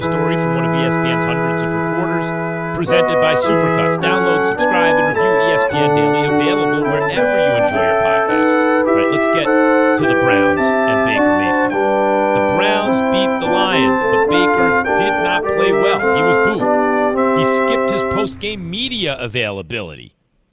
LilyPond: <<
  \new Staff \with { instrumentName = "trumpet" } { \time 4/4 \tempo 4 = 105 b'1~ | b'4 dis''4 e''4 fis''4 | gis''4 a''4 fis''2 | g''16 a''16 g''2 fis''4 e''8~ |
e''8 fis''4 g''4 a''4.~ | a''8 g''2.~ g''8 | a''4 f''4 g''4 d''8 e''8 | f''4 d''4 e''2 | }
  \new Staff \with { instrumentName = "horn" } { \time 4/4 gis'1~ | gis'4 b'2 a'4 | b'4 cis''4 a'2~ | a'8 d''4 e''4 b'4. |
e''8 c''4 b'4 e''4 d''8 | c''8 b'2 c''4 f'8 | g'8 a'4. g'8 a'8 ais'4 | a'4 g'2. | }
  \new Staff \with { instrumentName = "trombone" } { \time 4/4 e'1~ | e'4 fis'4 gis'4 cis'4 | d'4 e'4 d'4 fis'4 | e'8 b'8. d'16 a'2 g'8~ |
g'8 a'4 g'2 fis'8~ | fis'8 d'2 e'4 d'8 | c'4 f'4 d'4 g'4 | c'4 d'4 c'2 | }
  \new Staff \with { instrumentName = "tuba" } { \time 4/4 e1~ | e4 b4 e4 fis4 | b4 a4 d4 d'4 | cis'8 b4 cis'4 dis'4 e'8~ |
e'8 dis'4 e'8 d'8 c'4 d'8~ | d'8 g2 c'4 b8 | c'8 a8 d'8 c'8 ais8 a8 g4 | a4 b4 c'2 | }
>>